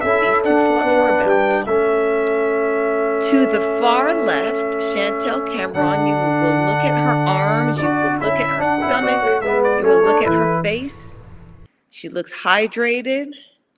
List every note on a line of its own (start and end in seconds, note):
0.00 0.43 C#4
0.00 0.45 E4
0.00 0.84 A4
0.00 0.41 E5
0.43 0.83 D4
0.43 1.67 D4
0.43 1.26 F#5
0.83 1.23 B3
0.83 1.66 B4
1.24 1.65 G3
1.24 1.65 G5
1.65 5.73 A3
1.65 5.74 C#4
1.65 9.01 A4
1.65 5.73 E5
5.73 7.78 D3
5.73 7.78 D4
5.73 7.76 F#5
7.76 8.19 D4
7.76 8.17 D5
7.82 8.20 F#4
8.20 8.62 C#4
8.20 8.57 E4
8.20 8.60 E5
8.57 8.78 D4
8.57 8.83 D4
8.57 9.41 F#5
8.80 9.03 C#4
8.80 9.01 E4
9.01 9.22 B3
9.01 9.42 F#4
9.01 9.20 D5
9.20 9.42 A3
9.20 9.41 C#5
9.41 9.82 G#3
9.41 9.82 B3
9.41 9.83 B4
9.41 9.61 E5
9.63 9.84 D5
9.82 10.22 A3
9.82 10.02 C#4
9.82 10.65 A4
9.82 10.25 C#5
10.04 10.24 D4
10.24 10.66 E3
10.24 10.65 E4
10.24 10.65 B4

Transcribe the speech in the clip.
These two fought for a belt. To the far left, Chantelle Cameron, you will look at her arms, you will look at her stomach, you will look at her face. She looks hydrated.